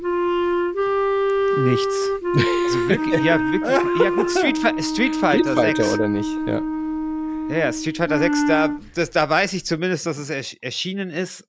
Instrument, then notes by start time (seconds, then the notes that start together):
clarinet
0.00 F4
0.73 G4
2.21 F4
2.92 D#4
3.68 F4
4.39 D#4
8.05 D4